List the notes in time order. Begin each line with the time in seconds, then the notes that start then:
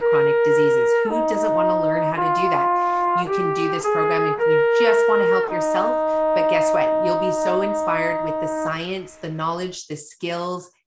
0.00 A#4
1.09 D#4
2.16 F4
3.26 G4
3.83 G#4
4.38 A#4
5.48 D#4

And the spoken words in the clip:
chronic diseases. Who doesn't want to learn how to do that? You can do this program if you just want to help yourself. But guess what? You'll be so inspired with the science, the knowledge, the skills,